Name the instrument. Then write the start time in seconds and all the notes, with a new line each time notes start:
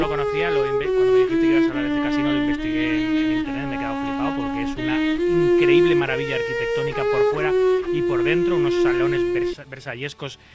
viola
0.00 G#4
0.84 F#4
1.28 E4
1.72 D4
2.58 D#4
3.44 C#4
4.78 D#4
5.17 F4
6.07 A#4
6.92 G#4
7.38 F#4
7.85 F4